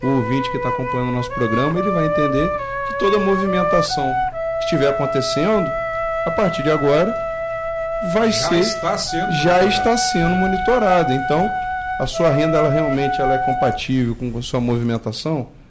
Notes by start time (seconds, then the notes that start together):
0.01 B4
1.29 C#5
1.74 D5
2.58 C#5
3.43 D5
3.88 F#5
4.31 E5
9.06 F#5
12.12 E5
12.95 F#5